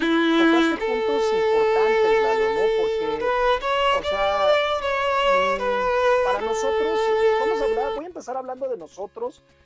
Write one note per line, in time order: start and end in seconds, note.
0.00 0.77 E4
0.79 3.19 A4
3.20 3.60 B4
3.61 4.01 C#5
4.03 4.81 D5
4.81 5.58 C#5
5.58 6.38 B4
6.39 7.99 A4